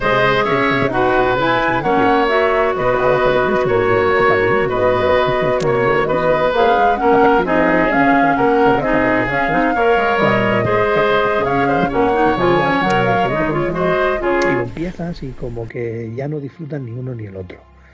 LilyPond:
<<
  \new Staff \with { instrumentName = "flute" } { \time 4/4 \tempo 4 = 131 dis''4 e''4 fis''4 gis''4 | fis''4 e''4 dis''2 | cis''2~ cis''16 dis''4.~ dis''16~ | dis''16 cis''4 dis''4 f''4 fis''8.~ |
fis''16 dis''4 f''4 fis''4 dis''8.~ | dis''16 f''2 dis''4.~ dis''16~ | dis''4 f''4 fis''4 gis''4 | fis''8 f''8 dis''8 cis''8 dis''4 cis''4 | }
  \new Staff \with { instrumentName = "oboe" } { \time 4/4 c''4 cis''4 b'2 | cis''2 b'2 | cis''2~ cis''16 b'4.~ b'16~ | b'16 cis''4 b'2 ais'8.~ |
ais'16 gis'2 ais'4 gis'8.~ | gis'4~ gis'16 cis''2 c''8.~ | c''4 cis''8 c''8 cis''2~ | cis''2 c''4 gis'4 | }
  \new Staff \with { instrumentName = "clarinet" } { \time 4/4 gis'2 fis'4 e'4 | cis'4 fis'2.~ | fis'1~ | fis'2~ fis'16 gis'4 cis'8.~ |
cis'16 dis'4 cis'2 dis'8.~ | dis'16 cis'8 dis'8 ais'2 gis'8.~ | gis'2 cis'8 dis'8 f'8 cis'8 | ais'4 dis'8 f'8 fis'4 f'4 | }
  \new Staff \with { instrumentName = "bassoon" } { \time 4/4 gis4 cis'4 dis'4 e'4 | ais2 b2 | ais2~ ais16 b4.~ b16~ | b16 ais4 b4 ais8 gis8 ais8.~ |
ais16 c'4 cis'4 ais4 c'8.~ | c'16 cis'8 c'8 ais8 gis8 g4 gis8.~ | gis4 cis'4 ais4 f4 | fis4 gis2 cis4 | }
>>